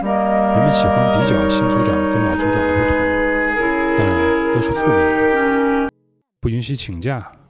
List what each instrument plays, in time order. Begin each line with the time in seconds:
0.00 bassoon G3, clarinet A#3, oboe A#4, flute D#5
1.19 clarinet D#4, flute C#5
2.37 bassoon G#3, oboe G#4, flute B4
3.54 bassoon C#3, clarinet E4, flute A#4
4.74 bassoon D#3, clarinet D#4, oboe G4
5.32 clarinet C#4